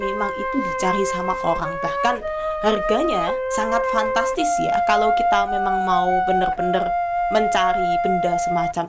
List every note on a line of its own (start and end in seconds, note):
0.00 1.62 C5
1.63 2.17 C#5
2.21 3.26 D#5
3.26 4.35 C5
4.36 5.45 F5
5.45 6.55 F#5
6.56 8.74 F5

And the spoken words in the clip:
mimang itu dicari sama orang? Bahkan harganya sangat fantastis ya. Kalau kita memang mau benar-benar mencari benda semacam